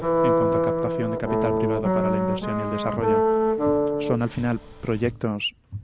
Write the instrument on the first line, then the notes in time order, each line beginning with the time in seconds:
bassoon
0.00 E3
1.23 A2
1.83 F#3
2.40 G#3
2.99 A3
3.56 D3